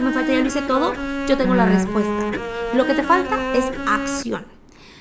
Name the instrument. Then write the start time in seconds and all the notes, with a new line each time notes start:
cello
0.00 D#4
0.48 C#4
0.71 B3
0.95 C#4
1.43 F#3
1.86 G#3
2.35 A#3
2.80 D#4
3.03 C#4
3.25 C4
3.76 C#4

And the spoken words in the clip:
me falta? Ya lo hice todo, yo tengo la respuesta. Lo que te falta es acción.